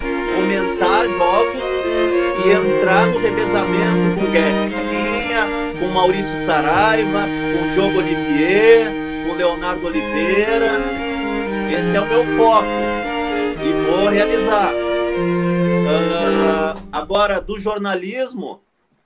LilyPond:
<<
  \new Staff \with { instrumentName = "violin" } { \time 4/4 \tempo 4 = 115 ais'4. c''8 cis''4 dis''4 | cis''4 c''4 ais'2 | dis''4 f''2 g''4~ | g''1~ |
g''2. gis''4 | f''2 g''2 | f''2 dis''2 | d''4 c''2 ais'4 | }
  \new Staff \with { instrumentName = "violin" } { \time 4/4 f'4 ais'8 a'8 ais'4 c''4~ | c''8 ais'4 a'8 f'2 | ais'4 c''4 ais'2~ | ais'1~ |
ais'2. c''4 | gis'4 ais'4. gis'8 ais'8 g'8 | c''4 ais'8 gis'8 g'4 a'4 | ais'2 a'4 g'4 | }
  \new Staff \with { instrumentName = "viola" } { \time 4/4 cis'8 dis'8 f'2 fis'8 f'8~ | f'8 fis'4 f'16 dis'16 d'2 | dis'2 d'4 dis'4~ | dis'1~ |
dis'1 | cis'2 dis'2~ | dis'4 d'4 dis'2 | f'2~ f'8 dis'8 d'4 | }
  \new Staff \with { instrumentName = "cello" } { \time 4/4 ais8 c'8 cis'8 c'8 ais4. a8 | ais8 fis8 dis8 f8 ais,4 f4 | g4 gis4 ais4 dis4~ | dis1~ |
dis2. gis4 | cis'8 c'8 ais8 gis8 g8 f8 dis4 | gis4 ais4 dis4 c'4 | ais4 f2 g4 | }
>>